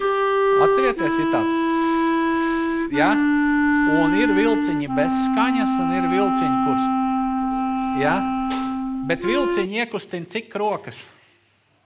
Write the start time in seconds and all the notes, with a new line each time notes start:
0.00 G4
0.96 E4
2.90 D4
4.84 C4
9.20 F4